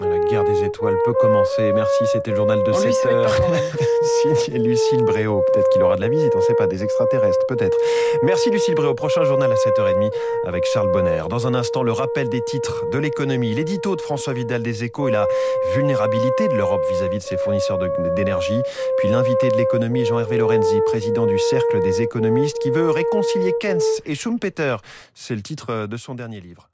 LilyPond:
\new Staff \with { instrumentName = "horn" } { \time 4/4 \tempo 4 = 80 gis'4 ais'8 c''8 cis''4 c''4~ | c''4 ais'4 a'4 c''4 | ais'4 c''4 ais'2 | c''4. ais'8 c''4 ais'4~ |
ais'1 | c''2. cis''4~ | cis''4 c''4. ais'8 a'4 | ais'4. a'8 ais'4. a'8 | }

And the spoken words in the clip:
La guerre des étoiles peut commencer. Merci, c'était le journal de 7 heures. Signé Lucille Bréau. Peut-être qu'il aura de la visite, on ne sait pas, des extraterrestres, peut-être. Merci Lucille Bréau. Prochain journal à 7h30 avec Charles Bonner. Dans un instant, le rappel des titres de l'économie, l'édito de François Vidal des Échos et la vulnérabilité de l'Europe vis-à-vis de ses fournisseurs d'énergie. Puis l'invité de l'économie, Jean-Hervé Lorenzi, président du Cercle des économistes, qui veut réconcilier Keynes et Schumpeter. C'est le titre de son dernier livre.